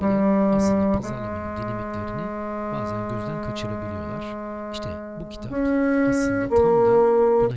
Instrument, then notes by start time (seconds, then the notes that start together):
bassoon
0.00 G3
1.02 G#3
5.49 C#4
6.50 A#3